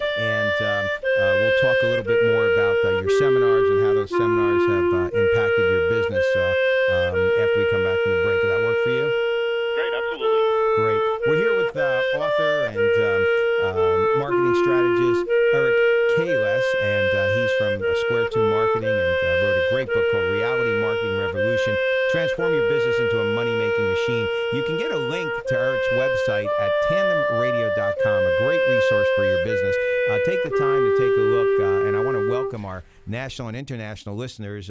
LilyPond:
\new Staff \with { instrumentName = "clarinet" } { \time 4/4 \tempo 4 = 59 d''4 c''4 ais'4 g'4 | f'4 ais'4 c''4 ais'4~ | ais'2 a'4 ais'8 c''8 | d''8 ais'4 a'8 f'4 ais'4 |
c''4. ais'8 a'8 c''4 ais'8~ | ais'4 c''4 ais'2~ | ais'4 c''4 d''4. c''8~ | c''4 b'4 g'2 | }